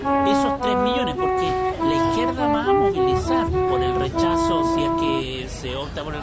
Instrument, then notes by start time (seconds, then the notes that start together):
saxophone
0.02 C#4
0.57 B3
1.15 F#4
1.76 E4
2.36 D4
2.63 G4
2.92 F#4
3.22 E4
3.50 F#4
4.10 E4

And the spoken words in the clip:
Esos 3 millones, porque la izquierda va a movilizar por el rechazo, si es que se opta por el